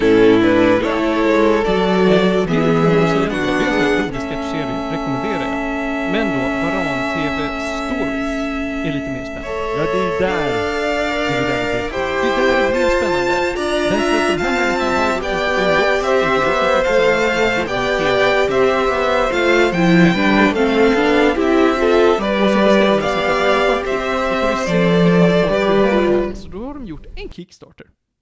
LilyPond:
<<
  \new Staff \with { instrumentName = "violin" } { \time 4/4 \tempo 4 = 73 a'8 b'8 cis''4 d''4 e''4 | fis''4 e''2.~ | e''1~ | e''8 f''2 g''4 a''8~ |
a''8 ais''4 a''4 g''4 e''8~ | e''8 f''4 g''4 e''4 f''8 | g''4 f''4 e''4 d''4 | f''4 e''4 d''2 | }
  \new Staff \with { instrumentName = "violin" } { \time 4/4 e'4 a'2 gis'4 | fis'8 gis'8 a'2.~ | a'2.~ a'8 cis''8~ | cis''8 d''2 c''4.~ |
c''8 d''8 e''8 f''8 e''8 d''4 c''8~ | c''4. d''4 c''4.~ | c''8 b'8 a'4 g'8 a'8 b'4 | d''4 c''2 b'4 | }
  \new Staff \with { instrumentName = "viola" } { \time 4/4 cis'8 d'8 e'4 fis'4 b8 cis'8 | d'4 cis'2.~ | cis'2.~ cis'8 a'8~ | a'4. ais'4 g'4 f'8~ |
f'2~ f'8 g'4.~ | g'8 a'4 g'2 f'8 | e'8 d'8 c'8 d'8 e'8 f'8 g'4~ | g'2 a'4 g'8 f'8 | }
  \new Staff \with { instrumentName = "cello" } { \time 4/4 a,4 a8 gis8 fis4 e4 | b4 a2.~ | a1~ | a8 d'2 e'4 f'8~ |
f'8 d'4 c'4 b4 c'8 | b8 a4 b4 c'8 b8 a8 | f8 g8 a8 b8 c'4 g4 | b4 c'4 f4 g4 | }
>>